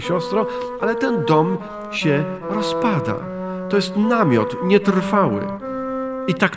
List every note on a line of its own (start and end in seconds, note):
0.01 0.79 B3
0.79 1.58 A#3
1.58 1.98 G#3
2.00 2.39 F#3
2.39 3.19 E3
3.20 4.00 F#3
4.00 4.80 B3
4.81 5.59 G3
5.59 6.39 C4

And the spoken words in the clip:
siostro, ale ten dom się rozpada. To jest namiot nietrwały. I tak